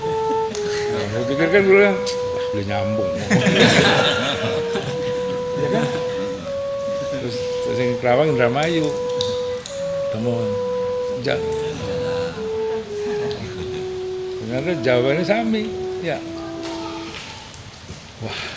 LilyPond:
\new Staff \with { instrumentName = "horn" } { \time 4/4 \tempo 4 = 112 a'4 gis'4 cis''4 b'4~ | b'4 cis''4 b'2 | ais'4 b'2. | cis''4. b'4. ais'4 |
b'2 cis''4 b'4~ | b'4 a'4 b'4 a'4 | gis'4 fis'2 e'4~ | e'4 fis'4 e'2 | }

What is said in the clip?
Nah, saya pikir kan gula, wah boleh nyambung. ya kan? Terus sing Kerawang Indramayu. Temu ja, ternyata jawabannya sami ya wah